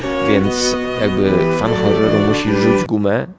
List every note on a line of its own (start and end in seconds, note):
0.00 0.41 A#3
0.00 0.42 C#4
0.00 1.22 F#4
0.00 0.41 C#5
0.41 0.82 B3
0.41 1.65 B3
0.41 1.24 D#5
0.84 1.25 B2
1.22 1.61 E3
1.22 1.63 G4
1.22 1.64 B4
1.61 2.02 F#3
1.61 2.04 A3
1.61 1.85 A4
1.61 2.45 D5
1.85 2.02 G4
2.02 2.25 E3
2.02 2.85 D4
2.02 2.42 F#4
2.25 2.45 D3
2.45 2.85 G3
2.45 2.86 G4
2.45 2.86 B4